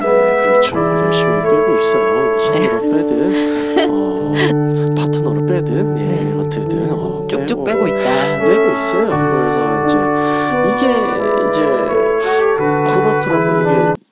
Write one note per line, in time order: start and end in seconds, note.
0.00 0.70 G#3
0.00 0.71 B3
0.00 0.71 B4
0.00 0.70 E5
0.71 1.41 E3
0.71 2.82 E4
0.71 1.41 G#4
0.71 1.44 D5
1.41 2.80 A3
1.41 7.71 A4
1.41 2.83 C#5
2.80 4.20 D4
2.80 8.37 D4
2.80 7.67 F#5
4.20 6.64 D3
6.64 6.99 E3
7.01 7.70 F#3
7.67 8.39 G3
7.67 8.39 B4
7.67 9.07 E5
8.37 9.09 A3
8.37 9.06 C#4
8.37 10.48 A4
9.09 9.82 D3
9.09 11.19 F#4
9.09 11.88 D5
9.83 10.50 D4
10.50 11.18 B3
10.50 12.19 B4
11.18 11.88 G#3
11.18 12.23 E4
11.88 12.58 A3
11.88 12.57 C#5
12.19 12.39 F#4
12.19 13.24 A4
12.39 12.56 G4
12.57 13.26 D3
12.57 13.27 F#4
12.57 13.95 B4
13.26 13.95 E3
13.26 13.63 E4
13.26 13.95 G#4
13.63 13.95 D4